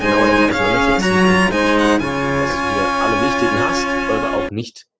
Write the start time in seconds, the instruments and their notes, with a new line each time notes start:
0.00 cello G#3 D#4, saxophone C5, violin G#5
0.47 cello C#4, violin F5
0.54 saxophone G#4
0.97 cello F#3 F#4, saxophone C#5, violin A#5
1.26 cello F4
1.50 cello G#3 D#4, saxophone C5, violin G#5
1.78 violin F#5
1.99 cello C#3 F4, saxophone C#5, violin G#5
2.52 cello C#4